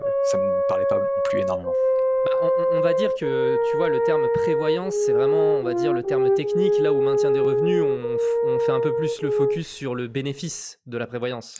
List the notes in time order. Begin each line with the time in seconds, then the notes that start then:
0.00 C#5
1.63 C5
3.21 A#4
4.81 G#4
5.61 F4
6.03 G4
6.40 G#4
8.00 A#4
9.19 G#4